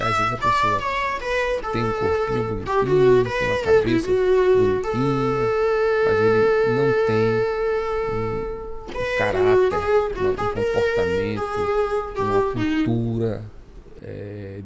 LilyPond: \new Staff \with { instrumentName = "viola" } { \time 4/4 \tempo 4 = 148 e''4 d''4 cis''4 b'4 | a'2~ a'8 g'8 fis'4 | b'4 a'8 e'8 fis'2 | a'1~ |
a'1~ | a'2 b'4 fis'4 | gis'4 fis'8 gis'8 ais'2 | gis'2 g'4 dis'4 | }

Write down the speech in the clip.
às vezes a pessoa tem um corpinho bonitinho, tem uma cabeça bonitinha, mas ele não tem um, um caráter, uma, um comportamento, uma cultura é,